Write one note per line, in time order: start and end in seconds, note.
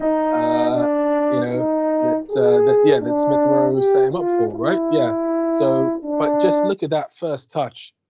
0.00 0.73 D#4
0.73 1.48 D4
1.50 2.25 D#4
2.28 3.00 G#4
3.00 3.73 D4
3.73 4.10 G4
4.12 4.49 F4
4.53 6.02 E4
6.02 6.73 D4